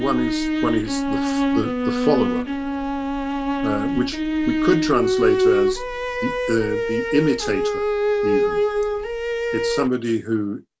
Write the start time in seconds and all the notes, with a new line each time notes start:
0.00 D#4
0.87 C#4
1.63 B3
2.45 C#4
4.12 D#4
4.91 F#4
5.76 B4
6.60 A#4
7.39 G#4
9.04 A#4